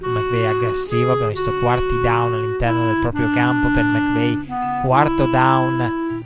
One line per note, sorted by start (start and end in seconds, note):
0.01 0.88 F#4
0.88 1.32 G#4
1.33 2.63 F#4
2.63 3.08 E4
3.12 4.45 D4
4.46 4.90 B3
4.90 6.22 E4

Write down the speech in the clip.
Un McVay aggressivo. Abbiamo visto quarti down all'interno del proprio campo per McVay. Quarto down